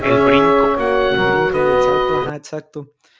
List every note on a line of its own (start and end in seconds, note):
0.00 0.76 C#4
0.00 0.76 G#4
0.00 1.14 C#5
0.00 0.77 E5
0.76 1.14 A#3
0.76 2.28 F#4
0.76 1.53 F#5
1.14 1.53 F#3
1.14 1.50 A#4
1.50 2.29 B3
1.50 2.26 B4
1.50 2.29 D#5